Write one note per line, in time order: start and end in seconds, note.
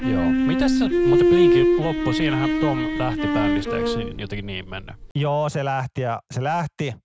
0.00 0.91 C4
0.91 1.81 F4
1.81 3.17 D#4
3.17 3.63 D4
3.65 4.11 A#3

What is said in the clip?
Joo. Mitäs se, mutta Blinkin loppu, siinähän Tom lähti bändistä, eikö jotenkin niin mennyt? Joo, se lähti ja se lähti.